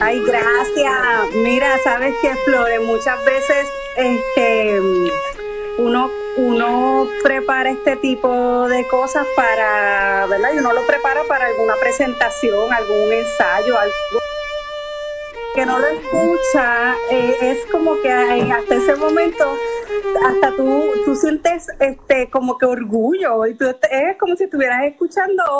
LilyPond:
\new Staff \with { instrumentName = "violin" } { \time 4/4 \tempo 4 = 90 gis'4. ais'8 c''4 ais'8 c''8 | cis''2 c''4 cis''4 | gis'1~ | gis'8 ais'8 c''2 ais'4~ |
ais'4 c''4 d''2~ | d''2. ais'4 | c''4 ais'4. gis'4. | g'8 gis'8 ais'8. gis'16 g'4 gis'4 | }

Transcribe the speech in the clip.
Ay, gracias. Mira, sabes que Flores, muchas veces este uno uno prepara este tipo de cosas para, ¿verdad? Y uno lo prepara para alguna presentación, algún ensayo, algo que no lo escucha, eh, es como que hasta ese momento hasta tú, tú sientes este como que orgullo y tú, es como si estuvieras escuchando